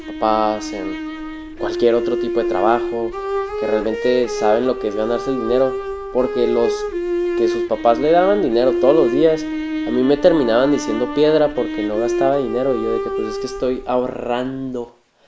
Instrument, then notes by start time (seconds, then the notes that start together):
viola
0.00 D#4
1.58 F4
3.12 G4
3.47 G#4
3.87 A#4
4.24 G#4
4.64 G4
6.17 G#4
6.92 F4
7.72 D#4
8.51 F4
9.26 D#4
10.01 D4
11.55 D#4
11.94 F4
12.31 G4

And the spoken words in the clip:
papás, en cualquier otro tipo de trabajo, que realmente saben lo que es ganarse el dinero, porque los que sus papás le daban dinero todos los días, a mí me terminaban diciendo piedra porque no gastaba dinero y yo de que pues es que estoy ahorrando.